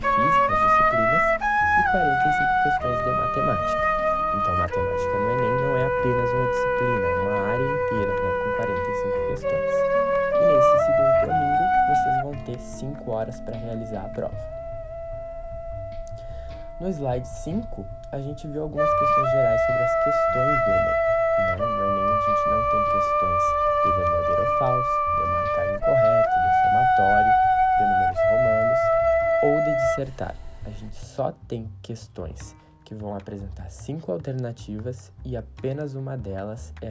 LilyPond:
\new Staff \with { instrumentName = "flute" } { \time 4/4 \tempo 4 = 64 cis''8 dis''8 e''8 gis''8 fis''4 dis''4~ | dis''4 b'2.~ | b'2 cis''4 d''8 e''8 | fis''4 e''2.~ |
e''1 | d''8 e''2~ e''8 d''4~ | d''2.~ d''8 e''8 | fis''2 e''2 | }